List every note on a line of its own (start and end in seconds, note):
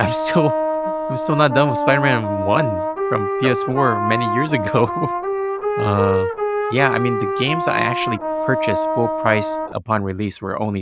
0.00 1.48 D#4
1.48 2.21 D4
2.21 2.96 D#4
2.96 3.71 G4
3.75 4.49 F4
4.49 4.86 D#4
4.86 5.22 F4
5.22 5.59 G4
5.61 5.96 G#4
5.96 6.33 A#4
6.37 6.75 G#4
6.75 7.46 G4
7.46 8.20 F4
8.20 9.70 D#4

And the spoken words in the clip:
I'm still, I'm still not done with Spider-Man One from PS4 many years ago. uh, yeah, I mean, the games that I actually purchased full price upon release were only